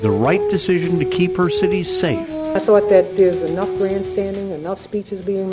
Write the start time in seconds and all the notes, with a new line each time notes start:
0.00 A4
0.19 G#4
0.61 F#4
1.40 G#4
1.84 F#4
2.05 E4
2.25 D#4
2.67 G#4
3.06 F#4